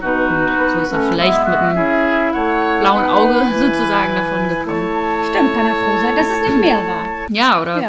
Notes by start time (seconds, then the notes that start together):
0.00 B2 D#4 F#4 B4
0.57 B3
0.89 A3 C#4
1.17 G#3 B3 E4 E5
1.44 F#4
1.74 C#4 E4 G#4
2.32 A3 C#5 F#5
2.91 B3 D#4 B4
3.47 E3 E4 G#5
4.64 A3 C#5 A5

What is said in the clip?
Und so ist er vielleicht mit einem blauen Auge sozusagen davon gekommen. Stimmt, kann er froh sein, dass es nicht mehr war. Ja, oder ja.